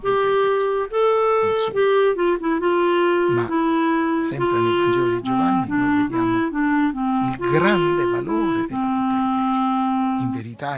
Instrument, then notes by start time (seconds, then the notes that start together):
clarinet
0.02 G4
0.90 A4
1.73 G4
2.15 F4
2.40 E4
2.60 F4
3.46 E4
4.37 F4
5.22 C4
5.66 D4
6.09 E4
6.51 D4
6.92 C4
7.38 F4
8.24 E4
8.69 C4